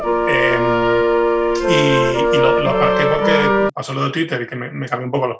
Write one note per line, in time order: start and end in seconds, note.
0.00 1.61 A#3
0.00 2.66 F4
0.00 1.59 A#4
0.00 1.58 D5
1.59 2.13 A3
1.59 2.11 C5
1.59 2.13 C5
2.12 2.64 A#3
2.12 2.63 A#4
2.12 3.70 D5
2.63 3.16 F#3
2.63 3.45 A4
2.63 3.16 C5
3.19 3.70 G3
3.19 3.70 A#4
3.45 3.70 G4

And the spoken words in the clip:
Em, y, lo, aparqué porque pasó lo de Twitter y que me, cambió un poco los